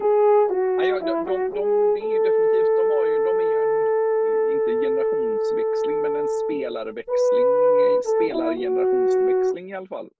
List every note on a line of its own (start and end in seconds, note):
0.00 0.49 G#4
0.49 1.00 F#4
1.00 1.25 E4
1.25 1.51 F#4
1.52 2.00 G#4
2.00 7.04 A4
7.07 8.05 B4
8.05 8.30 A4
8.33 8.56 E4
8.56 9.57 F#4